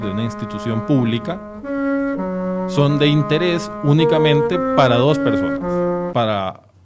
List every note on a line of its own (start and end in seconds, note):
0.00 1.62 G#3
1.62 2.16 C#4
2.16 2.84 F#3
2.87 3.96 G#3
3.97 4.50 A#3
4.50 5.05 C4
5.05 5.59 C#4
5.59 6.13 F3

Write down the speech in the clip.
de una institución pública, son de interés únicamente para dos personas, para